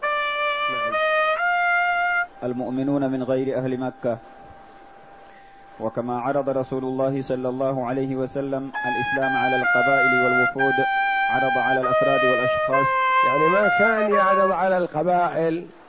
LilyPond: \new Staff \with { instrumentName = "trumpet" } { \time 4/4 \tempo 4 = 132 d''2 dis''4 f''4~ | f''4 g''2.~ | g''1~ | g''1~ |
g''2.~ g''16 gis''8.~ | gis''16 g''4 f''2 g''8.~ | g''2 dis''2 | c''2 f''8. dis''16 cis''4 | }